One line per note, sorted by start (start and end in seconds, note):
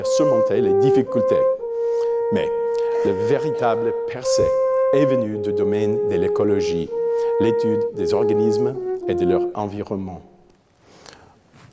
0.00 0.51 C5
0.51 1.04 G4
1.05 1.58 C5
1.59 4.21 A#4
4.21 5.27 C5
5.31 6.87 G#4
6.87 7.93 A#4
7.93 8.72 G#4
8.73 9.00 F#4
9.01 9.54 F4